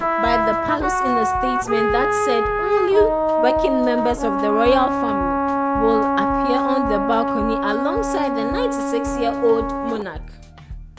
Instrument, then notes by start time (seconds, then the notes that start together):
trombone
0.00 E4
0.82 F#4
1.67 G#4
2.92 D#4
4.16 C#4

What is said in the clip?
by the palace in a statement that said only working members of the royal family will appear on the balcony alongside the 96 year old monarch.